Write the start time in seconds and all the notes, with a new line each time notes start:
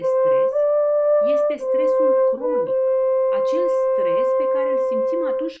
0.00 C5
0.52 D5
1.59 C5
2.40 B4
2.66 C5